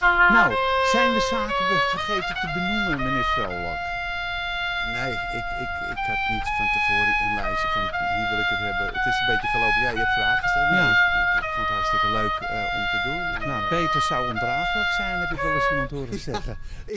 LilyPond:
\new Staff \with { instrumentName = "oboe" } { \time 4/4 \tempo 4 = 121 f'4 c''2 cis''4 | dis''8 f''16 fis''16 f''4 dis''4 f''4~ | f''1 | g''4 gis''2 dis''4 |
f''2 fis''4 gis''4 | fis''4 f''2 dis''4~ | dis''4 f''2 dis''4~ | dis''4 f''2 cis''4 | }